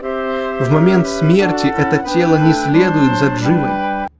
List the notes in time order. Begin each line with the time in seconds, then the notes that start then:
0.00 C4 G4 C5 E5
0.67 C#4 A#4
1.03 B4
1.36 D4 F#4 A4 F#5
1.70 C#4 E4
2.02 B3 D4 B4 G5
2.39 A3
2.71 G3 C5 A5
3.07 F#3
3.39 G3 B4 G5